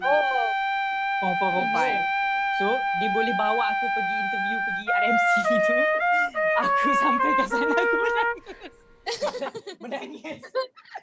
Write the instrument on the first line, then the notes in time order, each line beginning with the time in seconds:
trumpet
0.00 G5
4.86 F5
5.44 D#5
5.99 F5
6.34 D#5
6.61 C#5
7.18 C5
7.50 A#4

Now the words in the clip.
Oh. Form 4 form 5. So dia boleh bawa aku pergi interview pergi RMC tu. Aku sampai kat sana aku menangis. menangis.